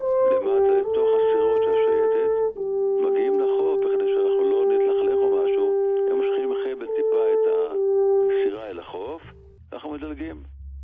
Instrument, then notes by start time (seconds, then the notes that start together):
horn
0.00 C5
0.41 G4
0.83 A4
2.56 G4
6.85 A4
7.69 G4